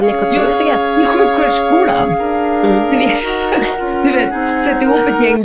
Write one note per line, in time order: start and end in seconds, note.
0.00 2.18 C#4
0.00 3.21 G#4
0.00 2.16 C#5
0.00 3.21 F5
2.18 3.23 D4
2.18 4.29 A#4
3.21 3.77 D#4
3.21 3.75 F#4
3.21 5.37 F#5
3.77 4.33 C#4
3.77 4.29 F4
4.29 4.86 C4
4.29 5.37 D#4
4.29 4.82 G#4
4.82 5.37 A#3
4.82 5.36 A#4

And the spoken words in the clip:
nikotin och cigarett? I sjuksköterskeskolan. Mm. Du vet, sätt ihop ett gäng